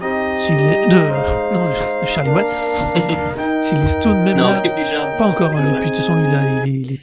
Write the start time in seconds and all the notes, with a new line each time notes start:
0.00 C4 D#4 G4 D#5
0.54 G3
1.08 G#3 C5
1.14 F5
2.23 A#3 D4 A#4
3.36 D#4 G5
4.43 C#4
5.55 C4 G#4 G#5